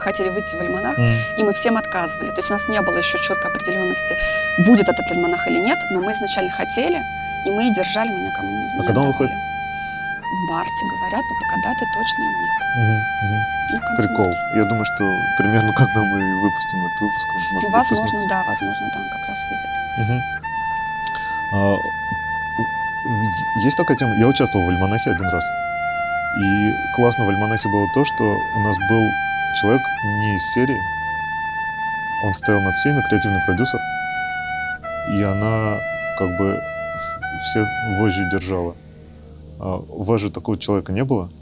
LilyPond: \new Staff \with { instrumentName = "trumpet" } { \time 4/4 \tempo 4 = 50 dis''2 d''4 dis''4 | f''4 g''2.~ | g''8 ais''4 a''4 g''4 f''8~ | f''8 g''4 a''2 g''8~ |
g''4 a''2. | g''4 f''4 g''4 a''4 | g''4 a''2 g''4 | fis''4 e''2 fis''4 | }